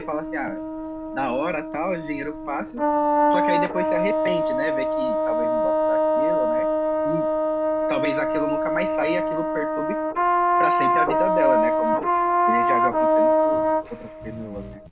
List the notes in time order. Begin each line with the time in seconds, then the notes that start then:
0.00 D#4
2.77 D4
3.70 D#4
10.15 F4
11.09 D#4
12.02 F4
12.92 D#4